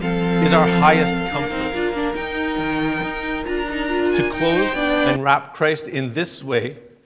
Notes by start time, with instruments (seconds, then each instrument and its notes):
0.00 cello F3, viola C4, violin A4 F5
1.30 cello A#3, viola D4, violin A#4
1.50 cello C4, viola D#4
1.74 cello D4, viola F4
1.92 cello A#3, viola D4
2.14 viola D#4, cello D#4, violin G5
2.58 cello D#3
3.03 cello D#4
3.44 cello D4, viola F4, violin A#5
3.69 viola D#4
3.88 viola F4
4.12 violin G#5
4.31 cello D#4, viola D#4, violin G5
4.55 violin C5
4.73 cello B3, viola D4, violin D5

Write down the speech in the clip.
is our highest comfort. To clothe and wrap Christ in this way,